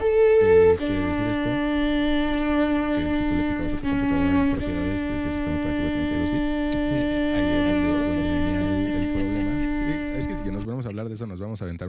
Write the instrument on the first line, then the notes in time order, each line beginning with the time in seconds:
viola
0.00 A4
0.79 D4
3.82 C#4
4.59 D4